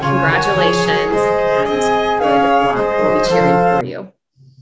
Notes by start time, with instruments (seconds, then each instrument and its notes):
0.00 double bass C#3, trombone F4, violin C#5, flute G#5
0.27 double bass D#3, trombone F#4
0.55 double bass F3, trombone G#4
0.82 double bass F#3
1.12 double bass G#3, violin C5, flute D#5
1.65 double bass C4, violin D#5, flute G#5
2.19 double bass C#4, violin C#5, flute F5
2.75 double bass G#3, violin C5, flute D#5
3.00 double bass F#3
3.29 double bass F3, trombone A4, flute F5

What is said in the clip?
Congratulations and good luck. We'll be cheering for you.